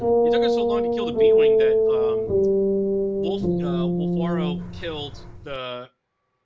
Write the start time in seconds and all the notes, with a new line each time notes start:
0.00 A#3
1.14 A3
2.28 G3
3.43 F3